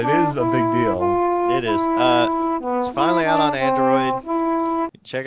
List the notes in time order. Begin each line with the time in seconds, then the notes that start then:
0.00 D4
0.36 E4
0.95 F4
1.62 E4
2.60 B3
2.93 E4
3.23 D4
3.56 C4
4.22 E4